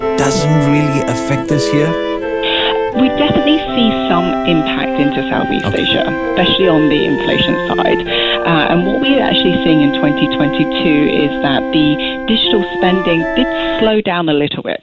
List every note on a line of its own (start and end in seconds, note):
0.00 0.36 A3
0.00 0.35 C4
0.00 1.45 A4
0.00 1.46 E5
0.37 0.74 B3
0.37 0.72 D4
0.72 1.48 C4
0.72 2.91 E4
1.46 2.21 G#3
1.46 2.19 B4
1.46 2.19 D5
2.19 2.91 A3
2.19 2.93 A4
2.19 2.92 C5
2.91 3.64 B3
2.91 3.66 D4
2.91 5.86 G4
2.91 3.66 D5
3.66 6.22 C4
3.66 5.87 C4
3.66 4.76 E5
4.77 5.12 C5
5.12 6.58 G5
5.87 6.56 E4
5.87 6.95 C5
6.23 6.59 A#3
6.56 6.95 A3
6.56 8.75 F4
6.56 8.05 A5
6.95 7.32 G3
6.95 7.31 A#4
7.31 8.05 F3
7.31 7.67 C5
7.67 8.04 A4
8.05 8.79 A#3
8.05 8.80 D5
8.05 12.44 G5
8.79 12.43 C4
8.79 12.43 E4
8.79 12.79 C5
12.43 13.16 F4
12.43 13.89 A5
12.79 13.15 D5
13.17 13.89 C#4
13.17 13.89 E4
13.17 13.89 E5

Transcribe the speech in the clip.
doesn't really affect us here? We definitely see some impact into Southeast okay. Asia, especially on the inflation side. Uh, and what we're actually seeing in 2022 is that the digital spending did slow down a little bit.